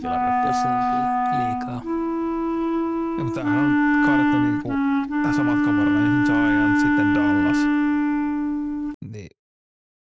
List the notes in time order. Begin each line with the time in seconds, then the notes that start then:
0.00 B3
1.81 E4
3.41 D4
4.65 C#4
5.08 D4